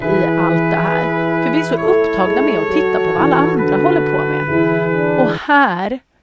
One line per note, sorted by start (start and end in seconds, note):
0.00 1.79 E3
0.00 2.69 E4
0.00 1.78 G#4
0.00 1.76 B4
1.76 2.22 A3
1.76 4.47 A4
1.76 3.55 C#5
2.22 2.67 G#3
2.68 3.13 F#3
2.68 4.47 F#4
3.16 3.58 E3
3.57 4.48 D3
3.57 5.37 B4
4.47 5.38 E3
4.47 4.91 E4
4.47 5.36 G#4
4.92 5.37 D4